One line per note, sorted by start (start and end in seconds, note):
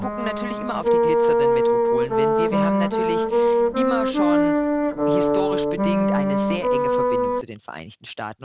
0.00 0.82 G#3
0.83 2.07 A#3
2.08 2.50 A3
2.50 2.90 G3
2.90 3.29 A3
3.29 3.70 A#3
3.73 4.13 C4
4.13 4.95 D4
4.95 5.76 D3
5.76 6.58 G3
6.60 7.41 B3